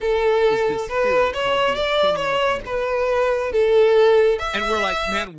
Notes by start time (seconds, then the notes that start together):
0.00 A4
0.88 B4
1.34 C#5
1.75 D5
2.16 C#5
2.65 B4
3.52 A4
4.38 E5